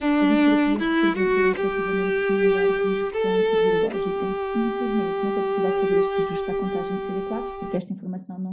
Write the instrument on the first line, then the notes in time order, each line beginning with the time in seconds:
violin
0.00 D4
0.79 E4
1.15 F#4
1.56 G4
3.12 A4
3.92 G4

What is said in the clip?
a biterapia representou efetivamente um maior risco de falência virológica. Infelizmente, não foi possível fazer este ajuste à contagem de CD4, porque esta informação não